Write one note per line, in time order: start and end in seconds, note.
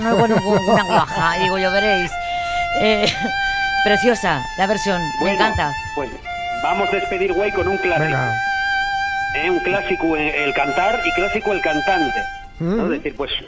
0.00 1.03 A#5
1.07 1.55 A5
1.55 2.07 G5
2.10 3.12 F5
3.12 4.12 G5
4.12 6.19 A5
6.24 7.26 F5
7.26 10.36 G5
10.36 11.39 F5
11.40 12.43 G5